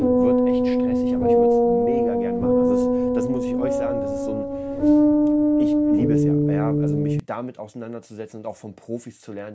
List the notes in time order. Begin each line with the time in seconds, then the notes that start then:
0.00 B3
1.21 A#3
2.41 B3
3.59 C#4
4.79 D4
6.00 D3